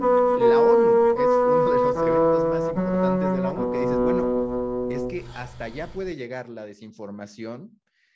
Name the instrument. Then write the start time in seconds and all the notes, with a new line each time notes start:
bassoon
0.00 B3
0.38 A#3
1.15 B3
1.94 E3
2.74 F#3
3.54 B2